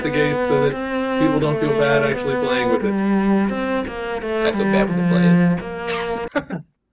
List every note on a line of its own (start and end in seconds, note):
0.00 0.70 B3
0.71 1.40 C4
1.41 2.11 A3
2.13 2.80 B3
2.80 3.49 G3
3.49 3.84 C4
3.87 4.21 A#3
4.21 4.53 A3
4.53 4.87 G3
4.87 5.57 F3
5.60 6.28 A#3